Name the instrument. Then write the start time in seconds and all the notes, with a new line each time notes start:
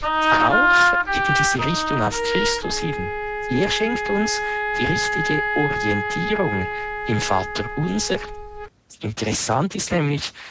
oboe
0.02 D#4
0.50 F4
1.06 G4
1.58 D#4
2.11 A#4
2.62 G#4